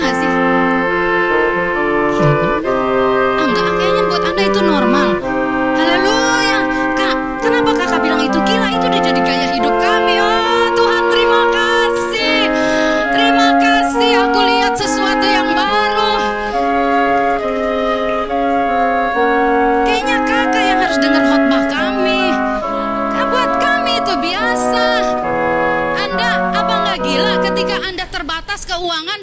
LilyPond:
<<
  \new Staff \with { instrumentName = "flute" } { \time 4/4 \tempo 4 = 69 c''2 d''4 dis''4 | d''2 c''2~ | c''2 f''2 | cis''2 dis''4 f''4 |
fis''4 gis''2 f''4 | dis''4 f''4 fis''4 gis''8 fis''8 | e''4 dis''4 cis''2 | dis''4 cis''2 b'4 | }
  \new Staff \with { instrumentName = "oboe" } { \time 4/4 a'2~ a'8 b'8 c''4~ | c''4 b'4 g'2~ | g'4 f'8 g'8 a'4 c''4 | ais'2 gis'2 |
ais'4 gis'4 c''4 cis''4 | dis''4 cis''2 gis'4~ | gis'4. fis'8 e'2 | dis'4 gis'4 fis'8 e'8 dis'4 | }
  \new Staff \with { instrumentName = "clarinet" } { \time 4/4 c'4 f'2 g'4 | gis'4 g'8 f'8 dis'2~ | dis'8 d'8 c'2 f'4~ | f'2 dis'4 cis'4~ |
cis'4 dis'4 gis'2~ | gis'2 cis'4 dis'4 | cis'4 c'4 gis4 ais4 | b2 ais4 fis4 | }
  \new Staff \with { instrumentName = "bassoon" } { \time 4/4 f4. dis16 f16 d4 c4 | f4 g4 c2 | c'8 ais8 a8 g8 f4 a4 | ais2 c'4 cis'4 |
ais4 c'4 gis4 cis'4 | c'4 cis'8 c'8 ais4 c'4 | cis'4 gis4 cis2 | b,4 e4 fis4 b,4 | }
>>